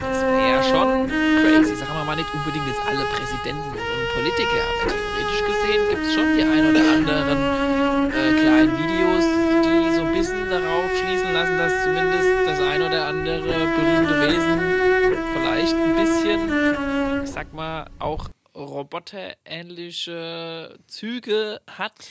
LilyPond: \new Staff \with { instrumentName = "cello" } { \time 4/4 \tempo 4 = 111 c'2 dis'4 gis'4~ | gis'2. ais'4~ | ais'4 gis'2 dis'4~ | dis'4 cis'2 dis'4 |
e'2. fis'4~ | fis'1~ | fis'4 e'4 d'8 e'8 fis'4 | e'2~ e'8 d'8 cis'4 | }